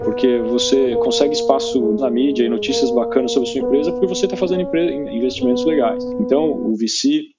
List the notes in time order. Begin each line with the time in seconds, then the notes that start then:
0.00 B3
0.90 A#3
1.76 G#3
2.68 A#3
3.58 B3
4.45 C#4
5.40 B3